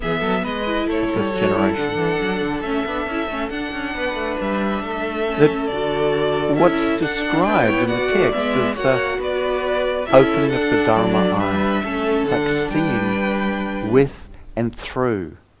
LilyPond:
<<
  \new Staff \with { instrumentName = "violin" } { \time 4/4 \tempo 4 = 137 e''4 dis''4 cis''2 | fis''2 e''2 | fis''2 e''2~ | e''4 d''2 e''4 |
fis''4 g''4 fis''4 e''4 | fis''4 d''2 e''4 | fis''4 d''4 e''2 | fis''4 g''2. | }
  \new Staff \with { instrumentName = "violin" } { \time 4/4 gis'8 a'8 b'4 a'2~ | a'1~ | a'4 b'2 a'4~ | a'1~ |
a'4 b'8 cis''8 d''2 | cis''4 b'2 a'4~ | a'2 b'4 a'4~ | a'4 b'2. | }
  \new Staff \with { instrumentName = "viola" } { \time 4/4 b4. e'4. fis'8 e'8 | d'2 cis'8 d'8 e'8 cis'8 | d'1 | cis'4 fis'2 e'4 |
d'4. e'8 fis'4 b4 | fis'2. e'4 | d'2. cis'4 | d'1 | }
  \new Staff \with { instrumentName = "cello" } { \time 4/4 e8 fis8 gis4 a8 g8 fis8 g8 | d8 e8 fis8 d8 a8 b8 cis'8 a8 | d'8 cis'8 b8 a8 g4 a4~ | a4 d2 cis'4 |
d'4 b4. a8 gis4 | ais4 b2 cis'4 | d'4 fis4 g4 a4 | d4 g2. | }
>>